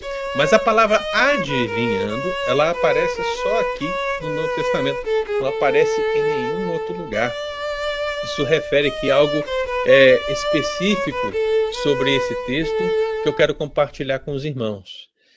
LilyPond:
\new Staff \with { instrumentName = "violin" } { \time 4/4 \tempo 4 = 143 cis''2 dis''4 cis''8 b'8 | ais'4 cis''4. b'4 ais'8 | b'4 cis''4 b'2 | a'8 gis'8 a'2.~ |
a'4 d''2.~ | d''4 dis''4 d''8 c''8 b'8 cis''8 | d''2 cis''8 b'8 a'4 | b'2 a'2 | }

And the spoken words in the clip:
Mas a palavra adivinhando, ela aparece só aqui no Novo Testamento, não aparece em nenhum outro lugar. Isso refere aqui algo é, específico sobre esse texto que eu quero compartilhar com os irmãos.